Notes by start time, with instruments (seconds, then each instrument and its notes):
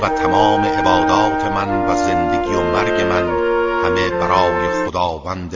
0.00 bassoon D#3, clarinet D#4, oboe A#4, flute G5
0.84 bassoon D#4
1.65 bassoon D4, clarinet F4, flute F5
2.44 bassoon A3, oboe C5, flute D#5
3.25 bassoon A#3, oboe A#4, flute C#5
4.10 bassoon F3, oboe A4, flute C5
4.68 clarinet D#4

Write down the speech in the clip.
و تمام عبادات من و زندگی و مرگ من همه برای خداوند